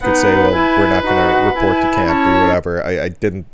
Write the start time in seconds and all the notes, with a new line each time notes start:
0.00 B3 D#4 B4 F#5
0.51 E4 G#5
1.02 D#4 F#4 F#5
1.54 E4 G#5
2.05 C#4 C#5 A5